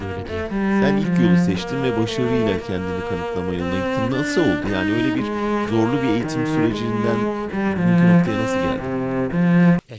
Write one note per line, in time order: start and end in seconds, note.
0.00 0.25 A#3
0.28 0.50 A3
0.50 1.02 G3
1.02 1.54 F3
1.57 2.07 A#3
2.07 2.59 A3
2.59 3.59 A#3
3.59 4.11 C4
4.11 4.62 D4
4.68 5.17 D#4
5.17 5.68 G#3
5.68 6.20 A#3
6.23 6.71 D#3
6.71 7.48 G#3
7.52 7.76 G3
7.76 8.26 F3
8.26 8.77 C4
8.78 9.30 C3
9.32 9.79 F3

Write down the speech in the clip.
böyle diye. Sen ilk yolu seçtin ve başarıyla kendini kanıtlama yoluna gittin. Nasıl oldu? Yani öyle bir zorlu bir eğitim sürecinden bugünkü noktaya nasıl geldin? Ya